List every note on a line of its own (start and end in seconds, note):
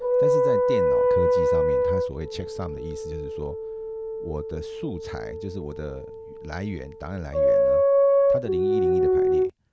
0.00 2.12 B4
2.12 7.31 A4
7.31 8.40 C#5
8.44 9.50 F#4